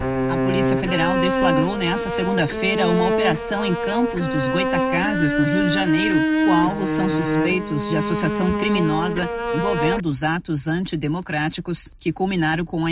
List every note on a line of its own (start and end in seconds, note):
0.00 0.83 C3
0.86 1.66 C4
1.66 2.49 A#3
2.52 3.34 A3
3.34 4.18 A#3
4.18 5.01 C4
5.01 5.84 D4
5.84 6.66 D#4
6.66 7.49 D#3
7.49 9.16 G#3
9.19 10.00 A#3